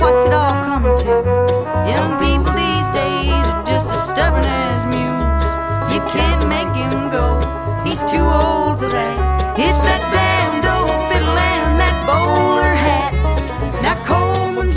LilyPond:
\new Staff \with { instrumentName = "trombone" } { \time 4/4 \tempo 4 = 147 b4 cis'4 b8 ais8 b4 | dis'4 cis'4 fis'2 | e'4 dis'8 e'8 fis'8 dis'8 e'4~ | e'1~ |
e'2.~ e'8 d'8~ | d'4. g'4 fis'4 d'8~ | d'8 e'2 dis'4 e'8~ | e'2 d'2 | }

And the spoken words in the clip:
What's it all coming to? Young people these days are just as stubborn as mules. You can't make him go, he's too old for that. It's that damned old fiddle and that bowler hat. Now Coleman's